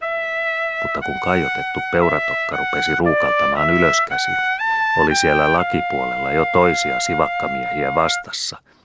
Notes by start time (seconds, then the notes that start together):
0.01 E5
1.01 F#5
2.01 E5
2.52 F#5
3.05 D5
3.56 E5
4.09 F#5
4.59 A5
5.10 G5
5.58 F5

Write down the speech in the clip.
Mutta kun kajotettu peuratokka rupesi ruukaltamaan ylöskäsin, oli siellä lakipuolella jo toisia sivakkamiehiä vastassa,